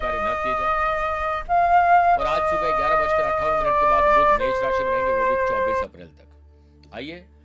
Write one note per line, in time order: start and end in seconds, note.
0.00 1.44 D#5
1.48 2.18 F5
2.18 3.65 D#5
3.65 4.38 D5
4.38 5.85 C5